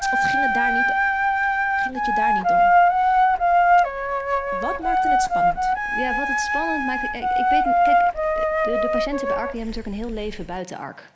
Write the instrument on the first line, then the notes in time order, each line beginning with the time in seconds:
flute
0.00 G5
1.94 G#5
2.43 F5
2.89 F#5
3.38 F5
3.84 C#5
4.79 F#5
5.29 F5
5.55 F#5
5.75 G#5
7.19 F#5
7.64 F5
8.14 D#5
9.09 C#5